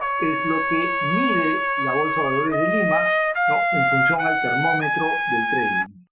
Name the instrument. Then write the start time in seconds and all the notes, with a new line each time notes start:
trumpet
0.00 C#5
2.51 D#5
3.34 F5
4.18 F#5
4.80 G#5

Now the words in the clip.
es lo que mide la Bolsa de Valores de Lima ¿no? en función al termómetro del trading.